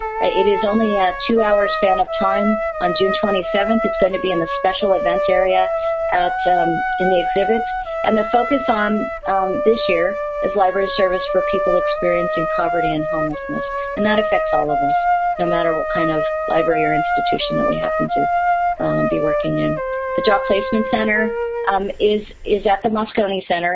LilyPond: \new Staff \with { instrumentName = "flute" } { \time 4/4 \tempo 4 = 88 a'4 cis''4 dis''4 e''4 | dis''4 e''4 cis''4 d''4 | e''4 fis''2~ fis''8 e''8~ | e''4. d''2 cis''8~ |
cis''8 d''4 dis''4 f''8 dis''8 cis''8~ | cis''8 dis''4 f''4 dis''4.~ | dis''8 f''4 d''8 dis''8 f''4 dis''8 | d''8 dis''8 c''2 ais'4 | }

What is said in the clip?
Uh, it is only a two-hour span of time on June 27th. It's going to be in the special events area at um, in the exhibits, and the focus on um, this year is library service for people experiencing poverty and homelessness, and that affects all of us, no matter what kind of library or institution that we happen to um, be working in. The Job Placement Center um, is, is at the Moscone Center.